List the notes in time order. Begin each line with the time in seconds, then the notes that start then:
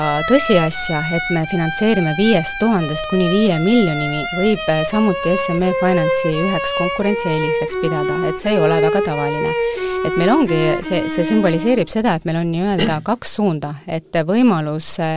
0.00 E5
0.71 F#5
1.43 G5
2.78 D#5
3.50 F5
4.55 D#5
4.91 C#5
5.62 C5
6.32 C#5
7.00 A#4
7.70 F#4
8.44 G#4
9.09 A#4
9.76 F#4
10.47 F4
10.83 D#4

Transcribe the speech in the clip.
tõsiasja, et me finantseerime viiest tuhandest kuni viie miljonini, võib samuti SME Finance'i üheks konkurentsieeliseks pidada, et see ei ole väga tavaline. et meil ongi, see, see sümboliseerib seda, et meil on nii-öelda kaks suunda, et võimalus